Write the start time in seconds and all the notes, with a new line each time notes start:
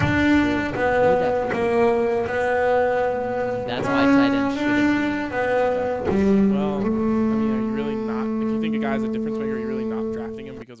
0.00 D4
0.74 B3
1.53 A#3
2.26 B3
3.82 C#4
4.55 D4
5.31 B3
6.08 G3
6.83 A3